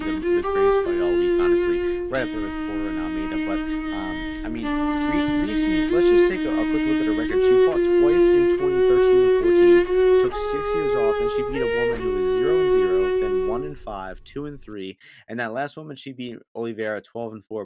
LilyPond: \new Staff \with { instrumentName = "viola" } { \time 4/4 \tempo 4 = 140 dis'8 f'8 g'4 f'2~ | f'4 dis'2.~ | dis'2~ dis'8. d'4~ d'16~ | d'8. dis'4 f'4 dis'4~ dis'16~ |
dis'4 fis'4 f'2 | fis'2 f'4 fis'4 | gis'2. ais'4 | fis'1 | }